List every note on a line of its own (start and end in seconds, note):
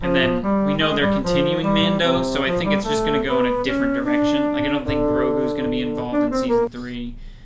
0.01 0.42 F3
0.42 0.79 G3
0.79 0.99 G#3
1.01 1.21 G3
1.23 1.62 F3
1.62 2.01 G3
2.01 2.42 C3
2.46 2.64 F3
2.64 2.83 G3
2.83 3.23 A3
3.27 3.65 B3
3.65 4.03 C#4
4.03 4.84 D4
4.84 6.05 D3
6.11 6.30 D4
6.30 6.48 C4
6.48 6.67 A#3